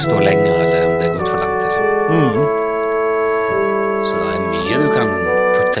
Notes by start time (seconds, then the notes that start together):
0.00 E3 B3 G#4 E5
1.18 F#3 F#4 A4 D5
1.77 G#3
2.33 A3 E4 C#5
3.49 G3
4.63 F#3 A3 D5
5.21 B3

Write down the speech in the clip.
stå lenger, eller om det er gått for langt. Eller. Så det er mye du kan putte